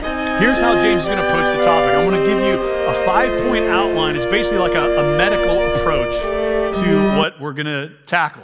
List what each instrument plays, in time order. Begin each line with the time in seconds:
0.00 cello C4, viola D#4, violin D#5 G#5
0.54 viola F4
1.02 cello B3, viola G4, violin D5 G5
1.58 violin F5
2.09 cello C4, violin C5 D#5
2.60 cello A#3
3.12 cello A3, viola F4
4.14 cello A#3, violin A#4 D5
6.19 cello A3, viola G4
6.72 cello G3, violin D#5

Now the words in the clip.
here's how James is going to approach the topic. I want to give you a five point outline. It's basically like a, a medical approach to what we're going to tackle.